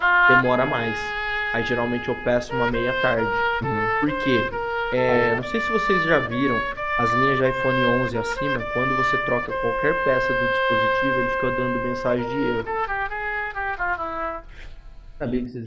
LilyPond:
\new Staff \with { instrumentName = "oboe" } { \time 4/4 \tempo 4 = 133 f'4 gis'2.~ | gis'4. ais'8 c''4 ais'4 | a'4 c''4 ais'4 a'4 | d''2 cis''4 d''4~ |
d''8 c''4. ais'8 c''8 d''4~ | d''4 c''2.~ | c''2. ais'4 | a'8 g'8 gis'4 g'8 f'8 e'4 | }